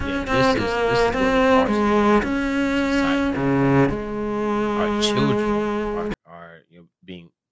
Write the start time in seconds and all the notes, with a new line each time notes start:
0.00 C#4
0.27 C4
0.58 A#3
1.13 C4
1.67 G#3
2.22 C#4
3.35 C#3
3.89 G#3